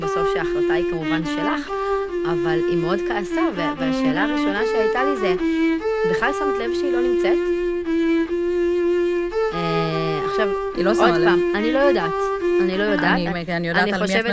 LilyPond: \new Staff \with { instrumentName = "viola" } { \time 4/4 \tempo 4 = 145 g'4 f'4. dis'8 d'4 | g'4 f'2. | e'8 d'8 c'4 d'4 a'4 | g'8 fis'8 e'4 a'4 g'4 |
f'2. e'4 | f'2~ f'8 a'8 gis'4 | g'2 f'2 | dis'8 f'8 g'4 f'8. dis'16 d'4 | }